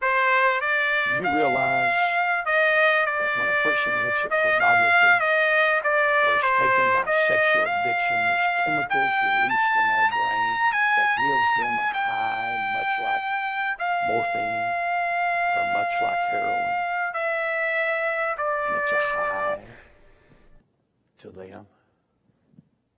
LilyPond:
\new Staff \with { instrumentName = "trumpet" } { \time 4/4 \tempo 4 = 98 c''4 d''4 f''2 | dis''4 d''2 dis''8 f''8~ | f''8 dis''4 d''4 c''4 dis''8~ | dis''8 f''2 g''4 a''8~ |
a''8 ais''4 gis''8. ais''8. gis''8 g''8~ | g''2~ g''8 f''4.~ | f''1 | e''2 d''2 | }